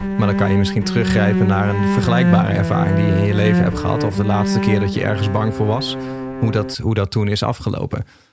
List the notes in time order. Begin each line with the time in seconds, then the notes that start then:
0.00 G3
0.83 F#3
1.65 G3
2.03 F3
2.47 E3
3.28 F3
3.71 D3
4.12 G3
4.93 C3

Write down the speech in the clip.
Maar dan kan je misschien teruggrijpen naar een vergelijkbare ervaring die je in je leven hebt gehad. Of de laatste keer dat je ergens bang voor was. Hoe dat, hoe dat toen is afgelopen.